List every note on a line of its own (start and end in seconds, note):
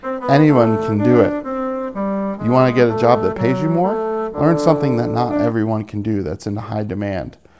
0.02 0.20 C4
0.20 0.44 B3
0.48 0.96 A3
0.97 1.43 D4
1.43 1.91 C4
1.94 2.37 G3
2.37 2.85 G#3
2.87 3.35 A3
3.36 3.82 F#3
3.82 4.30 A3
4.32 5.28 D3
5.28 5.52 D4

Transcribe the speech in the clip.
anyone can do it. You want to get a job that pays you more? Learn something that not everyone can do that's in high demand,